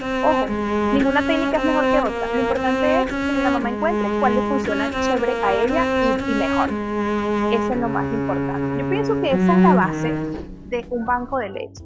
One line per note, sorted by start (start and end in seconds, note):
0.00 0.47 C4
0.47 0.99 G#3
1.03 1.54 C#4
1.55 2.06 C4
2.06 2.56 A#3
2.56 3.07 C4
3.09 3.61 C#4
3.61 4.65 G#3
4.67 4.92 C#4
4.92 5.17 C4
5.17 5.68 A#3
5.68 6.19 C4
6.19 6.68 C#4
6.68 7.72 G#3
7.74 9.29 C#3
9.31 9.82 F#3
9.82 10.34 D#3